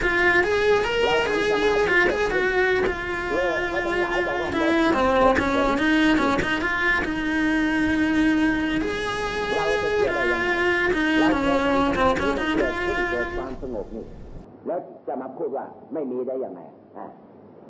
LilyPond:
\new Staff \with { instrumentName = "cello" } { \time 4/4 \tempo 4 = 143 f'4 gis'4 ais'4 gis'4~ | gis'8 f'8 gis'8 fis'4~ fis'16 f'4~ f'16~ | f'2~ f'8. e'4 c'16~ | c'8. cis'4 dis'4 cis'8 dis'8 f'16~ |
f'8. dis'2.~ dis'16~ | dis'4 gis'2. | f'2 dis'4 cis'4~ | cis'8 c'8 cis'8 dis'8 f'2 | }